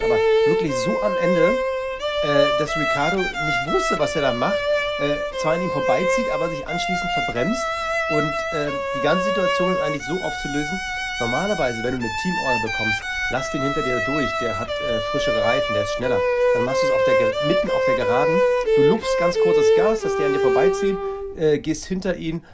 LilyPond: \new Staff \with { instrumentName = "violin" } { \time 4/4 \tempo 4 = 90 a'4 c''2 d''4 | e''8 f''16 g''16 f''8 e''8 d''2 | c''2 f''4 e''4~ | e''4 cis''2 fis''4~ |
fis''2 a''4 g''8 fis''8 | e''2 d''2 | b'4 c''4 d''8 c''8 b'4 | a'8 c''8 a'4 g'2 | }